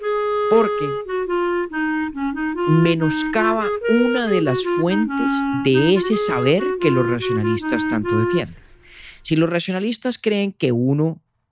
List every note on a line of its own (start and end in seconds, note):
0.00 1.05 G#4
1.05 1.26 F#4
1.26 1.68 F4
1.69 2.11 D#4
2.12 2.33 C#4
2.33 2.54 D#4
2.54 2.96 F4
2.96 3.35 D#4
3.35 3.56 F4
3.57 3.78 G#4
3.80 4.23 A#4
4.23 4.43 G#4
4.43 4.62 F#4
4.62 4.84 F4
4.86 5.05 D#4
5.05 5.69 C#4
5.71 5.92 D#4
5.93 6.02 F4
6.02 6.11 F#4
6.11 6.53 G#4
6.56 6.77 F#4
6.77 7.18 F4
7.18 7.39 F#4
7.40 7.58 F4
7.58 8.00 D#4
8.01 8.43 F4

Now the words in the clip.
porque menoscaba una de las fuentes de ese saber que los racionalistas tanto defienden. Si los racionalistas creen que uno,